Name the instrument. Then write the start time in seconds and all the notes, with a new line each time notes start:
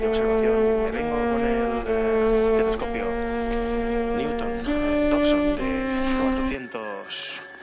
viola
0.00 A3
0.92 A#3
1.86 A3
2.80 A#3
4.66 D4
5.58 C4